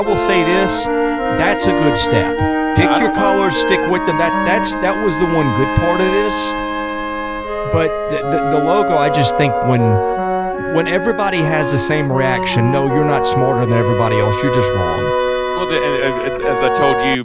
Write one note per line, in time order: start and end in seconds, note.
0.00 0.81 A3
0.00 0.42 F4
0.00 0.77 C5
0.00 2.35 F5
0.42 0.81 D#4
0.77 1.17 A#3
0.77 1.21 D4
0.77 3.11 A#4
1.17 1.56 C4
1.17 1.58 D#4
1.58 1.99 D4
1.58 1.97 F4
1.99 2.37 A#3
1.99 2.35 D4
2.35 7.42 D#4
2.35 2.74 D#4
2.35 3.50 G5
2.74 3.13 D4
3.16 3.53 C4
3.16 3.92 C5
3.50 3.90 A#3
3.50 3.89 G#5
3.90 4.29 G#3
3.90 4.69 C#5
3.90 4.69 A#5
4.31 4.69 G3
4.69 8.19 G#3
4.69 8.20 C5
4.69 7.41 G#5
7.43 9.77 G#4
7.43 8.20 D#5
8.20 8.98 C#4
8.20 13.66 C#5
8.20 9.76 F5
8.98 9.76 B3
9.76 10.15 A#3
9.76 11.32 F#4
9.76 10.53 F#5
10.15 10.52 F#3
10.52 11.30 C#4
10.52 12.09 G#5
11.33 12.08 C#3
11.33 12.09 F4
12.08 12.86 F#3
12.08 12.48 F#4
12.08 12.50 A#5
12.49 12.85 F4
12.49 12.87 G#5
12.85 13.65 A#3
12.85 17.13 F#4
12.85 13.65 F#5
13.66 16.39 B3
13.66 16.38 B4
13.66 15.99 D#5
15.99 16.38 E5
16.40 17.15 A#3
16.40 17.15 C#5
16.40 17.15 F#5